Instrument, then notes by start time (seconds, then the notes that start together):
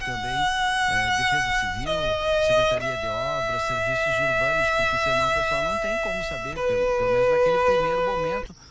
violin
0.00 F#5
1.85 D#5
2.80 E5
6.55 B4